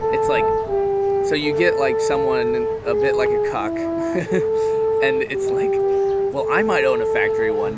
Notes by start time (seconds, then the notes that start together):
0.00 A4
0.67 G4
1.42 A4
2.82 G#4
3.54 E4
4.25 A4
5.29 G4
6.35 A4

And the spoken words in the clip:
It's like so you get like someone a bit like a cuck, and it's like, well, I might own a factory one